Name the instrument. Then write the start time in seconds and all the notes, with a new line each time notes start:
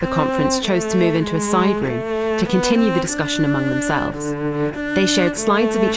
cello
0.01 C4
0.62 A3
1.21 G#3
1.88 A3
2.46 B3
2.75 C4
3.07 D4
4.12 D3
4.74 D4
5.36 A3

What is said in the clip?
the conference chose to move into a side room to continue the discussion among themselves. They shared slides of each